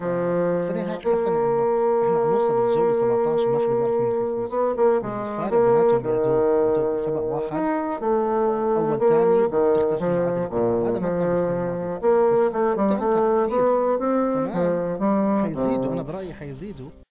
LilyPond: \new Staff \with { instrumentName = "bassoon" } { \time 4/4 \tempo 4 = 120 f2 ais2~ | ais1~ | ais4 b8 ais8 gis4 ais4 | dis2. dis'4 |
a2 ais4 dis4 | f4 ais,4 f2 | ais4 a8 g8 a4 b4 | c'4 f4 g4 c4 | }